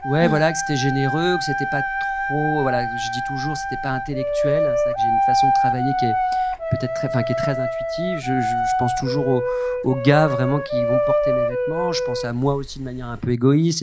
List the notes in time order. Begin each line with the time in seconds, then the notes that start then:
0.00 G5
4.11 D5
4.93 G5
5.73 F#5
6.58 E5
8.20 F#5
9.03 B4
9.87 C#5
10.68 D5
11.49 B4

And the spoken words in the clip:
Ouais, mm. voilà, que c'était généreux, que c'était pas trop, voilà, je dis toujours, c'était pas intellectuel. C'est vrai que j'ai une façon de travailler qui est peut-être très, enfin, qui est très intuitive. Je, pense toujours aux, aux, gars vraiment qui vont porter mes vêtements. Je pense à moi aussi de manière un peu égoïste.